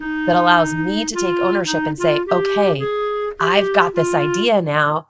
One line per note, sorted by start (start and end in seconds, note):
0.00 1.12 D#4
1.12 1.64 F4
1.64 1.92 D#4
1.98 2.26 F4
2.26 2.77 G4
2.77 3.33 G#4
3.39 3.93 G4
3.93 4.48 F4